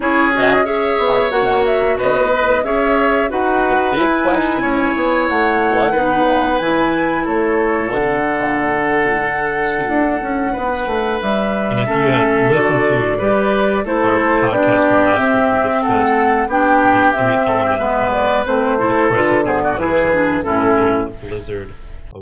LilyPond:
<<
  \new Staff \with { instrumentName = "flute" } { \time 4/4 \tempo 4 = 91 cis''8 dis''8 e''4 fis''8 e''8 dis''4 | e''4 fis''4 gis''2 | fis''2 gis''4 cis''4 | fis''1~ |
fis''4 e''2 d''4~ | d''4 c''4 d''4 e''4 | fis''4 g''4 e''4. d''8 | c''4 b'8 c''16 d''16 b'4 a'4 | }
  \new Staff \with { instrumentName = "oboe" } { \time 4/4 gis'4 cis''2 b'4 | cis''4 b'2 cis''4~ | cis''4 b'2 a'4~ | a'1 |
b'2 a'2 | b'4 a'4 g'2 | a'4 g'4. a'16 g'16 b'4~ | b'8 a'4 gis'16 fis'16 gis'4 e'4 | }
  \new Staff \with { instrumentName = "clarinet" } { \time 4/4 e'8 fis'8 gis'4 fis'4. b'8 | gis'4 fis'4 e'2~ | e'4 dis'4 e'2 | d'1~ |
d'2 cis'4 fis'4 | g'4 e'4 d'4 c'4~ | c'4 d'4 c'4 b4 | c'8 e'8 f'8 b8 e'8 d'8 cis'4 | }
  \new Staff \with { instrumentName = "bassoon" } { \time 4/4 cis'4. b8 ais4 b4 | cis'4 dis'4 e'8 dis'8 cis'8 b8 | a4 b4 e4 a4 | d2. d'8 cis'8 |
b8 a8 g4 a4 d4 | g4 a4 b4 c'4 | a4 b4 c'4 gis4 | a4 d4 e4 a,4 | }
>>